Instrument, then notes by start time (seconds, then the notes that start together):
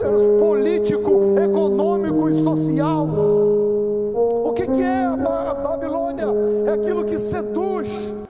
tuba
0.03 G#3
1.04 G3
2.06 D#3
3.11 G#3
4.14 A#3
4.66 C4
5.19 C#4
6.19 G#3